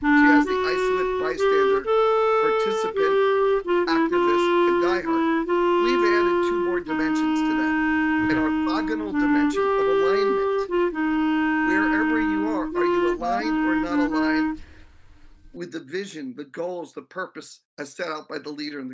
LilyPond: \new Staff \with { instrumentName = "clarinet" } { \time 4/4 \tempo 4 = 132 d'4 fis'2 g'4 | a'2~ a'8 g'4. | f'8 e'8 f'2 e'4 | f'2. dis'4~ |
dis'1 | d'4 g'2~ g'8 f'8 | dis'1 | f'4 ais8 dis'4 d'8 dis'4 | }